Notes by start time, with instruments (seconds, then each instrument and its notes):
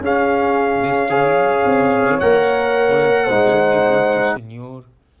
0.00 tuba C#4, trombone C#4, horn G#4, trumpet F5
1.09 trombone G#4, horn C#5
1.65 tuba C4
2.19 tuba A#3, trombone A#4, trumpet F#5
3.25 tuba G#3, trombone D#4, horn C5